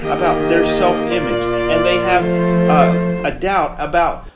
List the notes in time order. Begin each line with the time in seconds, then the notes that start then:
0.00 D#3 A#3 G4 D#5
1.09 A#2 F4 D5
2.17 F3 A3 C5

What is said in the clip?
about their self image and they have uh, a doubt about